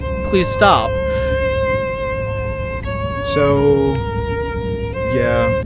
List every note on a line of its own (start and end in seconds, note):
0.00 2.82 C5
2.84 3.54 C#5
3.55 4.93 A#4
4.93 5.63 C5